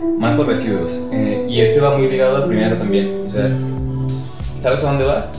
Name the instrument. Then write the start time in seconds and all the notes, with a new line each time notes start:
tuba
0.00 E4
0.24 D4
0.45 C4
0.66 B3
1.10 C4
1.31 B3
1.54 A3
1.98 G3
2.42 F3
2.86 G3
3.35 C3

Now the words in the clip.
Manejo de residuos. eh, y este va muy ligado al primero también. O sea, ¿sabes a dónde vas?